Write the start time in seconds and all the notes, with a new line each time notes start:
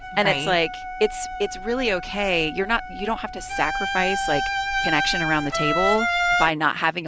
0.00 F#5
3.49 G5
5.52 E5
5.97 F5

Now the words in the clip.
And it's like it's it's really okay. You're not you don't have to sacrifice like connection around the table by not having